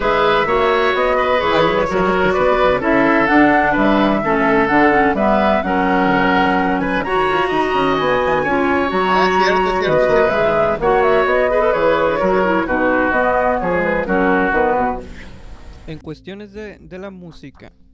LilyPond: <<
  \new Staff \with { instrumentName = "flute" } { \time 4/4 \tempo 4 = 128 e''2 dis''4 cis''4~ | cis''4 d''4 e''4 fis''4 | e''2 fis''4 e''4 | fis''2~ fis''8 gis''8 ais''4~ |
ais''4 gis''2 ais''4~ | ais''4 dis''4 e''4 fis''8 e''8 | dis''4 cis''2 b'4 | dis''4 cis''8 b'8 ais'4 b'4 | }
  \new Staff \with { instrumentName = "oboe" } { \time 4/4 b'4 cis''4. b'4. | ais'4 b'4 a'2 | b'4 a'2 b'4 | ais'2~ ais'8 b'8 cis''4 |
dis''2 cis''2~ | cis''4 b'2 cis''4~ | cis''8 b'4. ais'4 fis'4~ | fis'4 gis'4 fis'2 | }
  \new Staff \with { instrumentName = "clarinet" } { \time 4/4 gis'4 fis'2 gis'4 | fis'2 e'4 d'4~ | d'4 cis'4 d'8 cis'8 b4 | cis'2. fis'4~ |
fis'2 f'4 fis'4~ | fis'2 gis'4 fis'4~ | fis'8 gis'16 a'16 gis'4 fis'8 e'8 dis'4 | b4~ b16 gis8. cis'4 b4 | }
  \new Staff \with { instrumentName = "bassoon" } { \time 4/4 gis4 ais4 b4 e4 | fis4 b4 cis'4 d'4 | g4 a4 d4 g4 | fis2. fis'8 f'8 |
dis'8 cis'8 b4 cis'4 fis4~ | fis4 b8 ais8 gis4 ais4 | b4 e4 fis4 b,4 | b4 f4 fis4 dis8 b,8 | }
>>